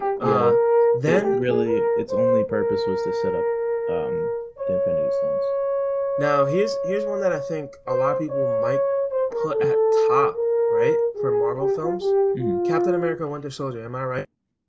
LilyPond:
\new Staff \with { instrumentName = "horn" } { \time 4/4 \tempo 4 = 145 g'8 gis'8 ais'4. gis'8 g'8 gis'8 | ais'4 c''4 ais'2~ | ais'2. cis''4~ | cis''1~ |
cis''2. c''4 | cis''2 c''8 ais'8 a'4~ | a'4 ais'2 gis'4 | g'8 f'8 g'4 f'2 | }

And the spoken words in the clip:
Yeah. Uh, then It really, its only purpose was to set up um the Infinity Stones. Now here's here's one that I think a lot of people might put at top, right? For Marvel films. Mhm. Captain America Winter Soldier, am I right?